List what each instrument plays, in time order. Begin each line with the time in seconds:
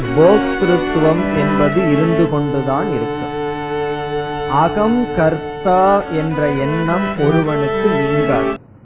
0.00 cello A#3, viola C#4, violin F#4 F#5
0.57 cello B3, viola D4
0.87 cello A3
1.15 cello G3, violin B4 E5
1.73 cello A3, viola C#4, violin A4
2.28 cello D3, viola D4, violin F#5
5.72 cello D4
6.03 cello C#4
6.30 cello B3, violin B4
6.57 cello A3
6.87 cello G3, violin E5
7.15 cello E3, violin G4 F#5
7.30 violin G5
7.44 cello A3, violin A4 E5
7.72 cello G3
8.00 cello A3, viola C#4
8.28 violin G4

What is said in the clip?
போக்திருத்துவம் என்பது இருந்து கொண்டுதான் இருக்கும். அகம் கர்த்தா என்ற எண்ணம் ஒருவனுக்கு நீங்காது.